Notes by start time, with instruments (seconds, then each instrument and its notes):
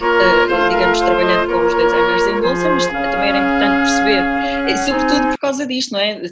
0.00 bassoon A#3, clarinet F4, oboe A#4, flute C#5
0.47 bassoon A3, oboe C5, flute F5
0.71 oboe A#4
0.99 oboe C5
1.20 flute D#5
1.47 bassoon A#3, oboe A#4, flute C#5
2.42 bassoon F3, oboe G#4, flute C5
2.90 bassoon C#3, clarinet C#4, flute F5
4.41 bassoon C#4
4.62 flute F#5
4.88 bassoon C4, clarinet D#4, flute G#5